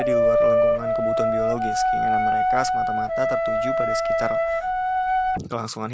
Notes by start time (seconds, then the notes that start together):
0.00 D5
0.78 E5
1.54 F#5
3.07 E5
4.60 F#5